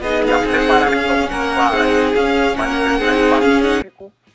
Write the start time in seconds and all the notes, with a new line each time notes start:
0.00 B3 D#4 G#4 D#5
0.26 F5
0.44 C4 F#5
0.87 C#4 F5
1.28 A#3 A#4 F#5
1.71 C4 D#4 G#4
2.15 C#4 F5
2.56 A#3 A#4 F#5
2.99 C4 D#4 G#4
3.40 C#4 F5
3.62 D#4 F#5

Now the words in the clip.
e a separação muito clara entre manifestante pacífico